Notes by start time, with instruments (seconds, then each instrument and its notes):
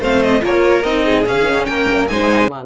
0.00 cello A3, viola C4, violin C5 F5
0.22 violin D#5
0.41 cello A#3, viola F4, violin A#4 C#5
0.82 cello C4, viola D#4, violin D#5
1.05 violin G#4
1.25 viola C#4, cello C#4, violin F5
1.65 cello A#3, violin A#4 G5
2.08 cello G#3, viola D#4, violin C5 G#5